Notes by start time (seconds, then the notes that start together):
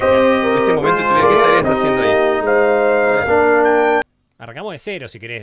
0.00 C4 G4 C5 D#5
0.42 A#4
0.80 G#3 F4 G#4 C5
1.21 A#3 D5
1.61 C4 D#4 G4 D#5
2.02 A#3
2.40 G#3 C5 F5
3.22 A#3 D4 A#4
3.64 G5